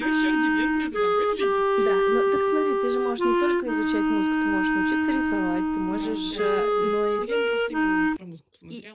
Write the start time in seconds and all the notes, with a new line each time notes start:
0.00 D#4
0.92 G#4
1.37 G4
3.17 F4
3.64 D#4
6.35 G#4
7.27 A#4
7.70 D#4